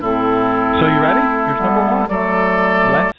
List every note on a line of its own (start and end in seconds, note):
0.00 1.03 A2
0.00 1.56 C4
0.00 2.08 E4
0.00 2.08 A4
1.03 1.55 A3
1.56 2.08 G3
1.56 2.08 B3
2.08 3.12 F#3
2.08 3.12 A3
2.08 3.12 A4
2.08 3.12 D5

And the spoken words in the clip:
So you ready? Here's number one. Let's